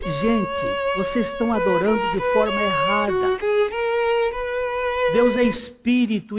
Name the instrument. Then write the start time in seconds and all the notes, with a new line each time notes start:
violin
0.01 C#5
1.53 B4
1.86 A#4
2.18 B4
2.46 C#5
3.07 F#4
3.40 G#4
3.71 A#4
4.31 B4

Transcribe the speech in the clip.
gente, vocês estão adorando de forma errada. Deus é espírito